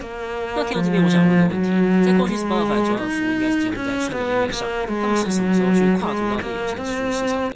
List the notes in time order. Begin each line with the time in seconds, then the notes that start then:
0.00 A#3
0.74 F3
1.51 F#3
2.28 G#3
2.98 D#4
3.75 C#4
4.11 B3
4.51 A#3
4.88 G#3
5.25 F#3
6.01 G#3
6.41 A#3
6.77 C4